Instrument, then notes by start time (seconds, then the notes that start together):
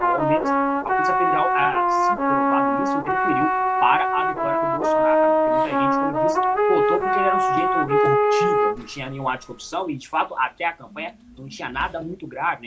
trombone
0.00 F4
0.19 D#4
0.41 C#4
0.88 F#4
1.73 F4
2.17 C#4
3.07 F#4
4.36 E4
4.82 D#4
5.69 C#4
6.13 D#4
6.34 F#4
6.56 G#4
7.00 F#4
7.88 G#4